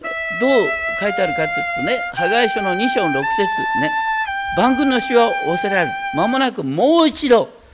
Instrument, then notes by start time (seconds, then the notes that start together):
trumpet
0.03 E5
1.05 F5
2.15 G5
3.22 A5
4.26 G5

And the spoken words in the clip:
どう書いてあるかというとね破壊書の2章6節ね 万軍の死は仰せられる間もなくもう一度